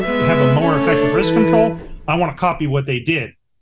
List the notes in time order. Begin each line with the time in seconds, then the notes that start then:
0.00 B4 E5
0.06 G#3 B3
0.60 A3 C#4 A4 C#5
0.90 D4
1.17 E3 E4 B4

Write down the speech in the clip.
have a more effective risk control, I want to copy what they did.